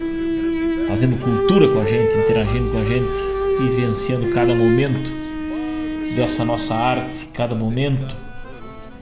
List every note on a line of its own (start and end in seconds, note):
0.00 1.20 E4
1.21 1.81 G4
1.81 2.42 A4
2.45 4.22 G4
4.22 4.83 F4
4.85 7.26 D#4